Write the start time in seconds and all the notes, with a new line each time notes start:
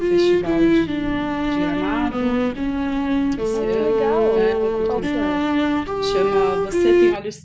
0.00 F4
0.46 E4
0.87 D4
2.11 B3
2.56 C#4
3.37 A3
5.02 D4
5.86 G4
6.72 F4